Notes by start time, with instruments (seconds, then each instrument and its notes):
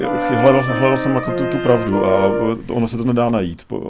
0.00 bassoon B3, clarinet D4, oboe D5, flute F5
0.64 bassoon C4, clarinet D#4, flute D#5
1.24 bassoon F3, clarinet F4, oboe C5
1.90 bassoon A#3, oboe A#4, flute D5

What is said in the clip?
hledal, hledal jsem jako tu, tu pravdu a ono se to nedá najít,